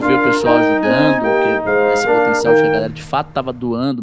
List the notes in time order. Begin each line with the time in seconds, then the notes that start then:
0.00 D4 F4 A#4 F5
0.43 D#4 G5
0.82 C4 C5 G#5
1.21 A#3 G4 G5
1.65 G#3 C5 F5
2.04 A#3 D4 A#4
2.43 D#3 A#3 G5